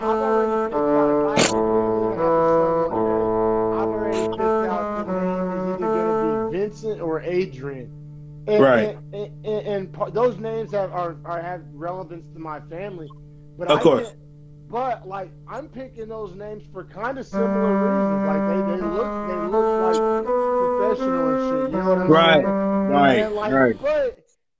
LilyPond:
\new Staff \with { instrumentName = "bassoon" } { \time 4/4 \tempo 4 = 83 a4 d4 a,4 e4 | a,2 a8 gis8 fis4 | a4 d2.~ | d1~ |
d1~ | d1 | g2 gis4 a4 | b4 c'4 fis4 g4 | }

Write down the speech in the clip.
I've already picked out if I if me and Nina have a son one day, I've already picked out the name is either going to be Vincent or Adrian. And, Right. And, and, and those names have are, are have relevance to my family, but Of I course. but like I'm picking those names for kind of similar reasons. Like they they look they look like professional and shit. You know what I'm Right. saying? Right, and, like, right. But